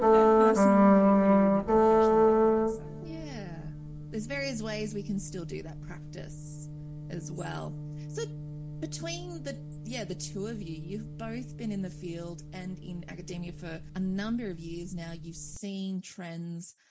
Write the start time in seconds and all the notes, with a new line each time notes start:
0.00 A3
0.55 G3
1.67 A3
2.72 D3